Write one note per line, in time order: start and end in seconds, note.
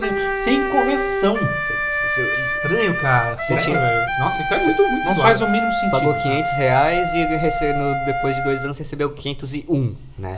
0.01 1.34 G4
1.34 3.36 D5
3.37 3.71 E5
3.73 4.07 F5
4.07 5.39 G5
5.39 8.74 F5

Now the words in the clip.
nenhum, sem correção. Cê- cê- cê Estranho, cara. Sério, tinha- velho. Nossa, então é muito, muito Não zoado. faz o mínimo sentido. pagou cara. 500 reais e rece- no- depois de dois anos recebeu 501, né?